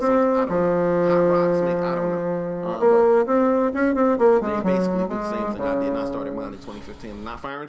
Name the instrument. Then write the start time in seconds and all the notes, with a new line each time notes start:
bassoon
0.00 C4
0.48 F3
2.79 A#3
3.25 C4
3.73 C#4
3.94 C4
4.18 A#3
4.40 G#3
4.63 F#3
5.08 G#3
5.57 C#3